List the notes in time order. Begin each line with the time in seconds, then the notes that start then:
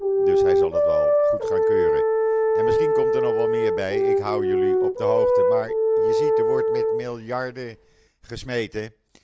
0.00 G4
0.71 D5
1.40 A4
3.89 G4
4.24 F#4
4.95 B4
5.66 A4